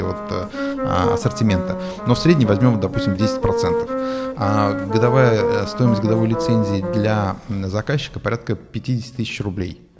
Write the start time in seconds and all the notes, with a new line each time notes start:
0.00 G#3
0.52 C#4
0.75 C4
1.01 A#3
1.20 G#3
1.46 F#3
1.96 G#3
2.41 C#3
2.91 C#4
3.19 C4
3.40 A#3
3.86 C4
4.39 C#4
4.88 A3
5.36 A#3
5.60 G#3
5.82 G3
6.03 F3
6.30 E3
6.80 F3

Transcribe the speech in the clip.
от ассортимента. Но в среднем возьмем, допустим, 10%. А годовая э, стоимость годовой лицензии для заказчика порядка 50 тысяч рублей.